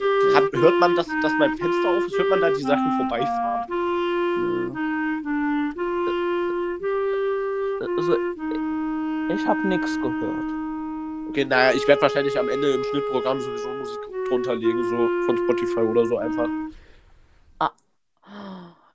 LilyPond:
\new Staff \with { instrumentName = "clarinet" } { \time 4/4 \tempo 4 = 115 g'4 f'4 dis'4 f'4 | g'4 c'4 ais4 f'4~ | f'4 dis'4 d'4 f'4~ | f'4 g'2 f'4 |
dis'1~ | dis'2 gis'2~ | gis'2. fis'4 | f'2. dis'4 | }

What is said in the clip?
Ja, Hat, hört man, dass, dass mein Fenster auf ist? Hört man da die Sachen vorbeifahren? nö. Äh, äh, Also, ich habe nichts gehört. Okay, naja, ich werde wahrscheinlich am Ende im Schnittprogramm sowieso Musik drunter legen, so von Spotify oder so einfach. Ä-